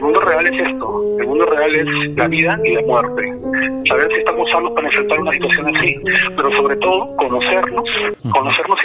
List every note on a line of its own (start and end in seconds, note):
0.01 0.22 A3
0.24 0.43 B3
0.43 0.86 C4
0.87 1.30 G#3
1.30 1.73 A3
1.73 2.16 D3
2.16 2.56 E3
2.56 2.97 A3
2.97 3.40 B3
3.42 3.85 C4
3.89 4.31 A3
4.31 4.92 A#3
4.92 5.13 G#3
5.16 5.37 F#3
5.37 5.57 F3
5.57 5.78 D#3
5.79 6.00 C#3
6.02 6.42 F#3
6.42 6.84 G#3
6.84 7.27 C#4
7.29 7.71 B3
7.71 7.92 A#3
7.92 8.14 G#3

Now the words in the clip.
mundo real es esto. El mundo real es la vida y la muerte saber si estamos sanos para enfrentar una situación así, pero sobre todo conocernos, conocernos